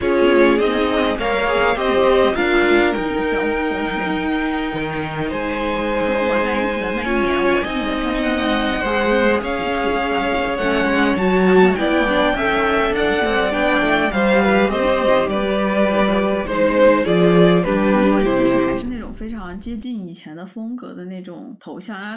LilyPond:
<<
  \new Staff \with { instrumentName = "violin" } { \time 4/4 \tempo 4 = 102 cis''4 dis''4 f''4 dis''4 | f''4 g''2.~ | g''4 gis''2.~ | gis''2 fis''2 |
f''2 fis''4 a''4 | g''2 fis''4 g''4 | f''4 dis''4 d''2 | c''4 d''4 b'4 c''4 | }
  \new Staff \with { instrumentName = "violin" } { \time 4/4 gis'2 cis''4 c''4 | ais'1~ | ais'4 c''2. | cis''4 dis''2 c''4 |
cis''1 | d''4 e''4 d''2 | c''8 b'8 c''4 b'2 | c''4 gis'4 g'2 | }
  \new Staff \with { instrumentName = "viola" } { \time 4/4 f'4 dis'4 ais'8 gis'8 g'4 | f'4 dis'2.~ | dis'1 | f'4 dis'2 gis'4~ |
gis'2 cis'4 fis'4 | e'8 d'8 a'2 d'4 | g'1 | dis'4 f'4 d'4 e'4 | }
  \new Staff \with { instrumentName = "cello" } { \time 4/4 cis'4 c'4 ais4 c'4 | d'4 dis'2. | dis4 gis2. | cis'4 c'2 gis4 |
cis'2 a8 gis8 fis4 | b4 cis'4 d'8 c'8 b8 a8 | g4 c'4 g2 | gis4 f4 g4 c4 | }
>>